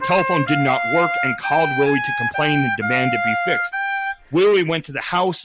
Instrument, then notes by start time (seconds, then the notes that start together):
trumpet
0.00 C5
0.46 F5
1.42 G5
1.85 G#5
2.33 G5
2.80 F5
3.71 G5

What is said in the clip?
telephone did not work and called Willie to complain and demand it be fixed. Willie went to the house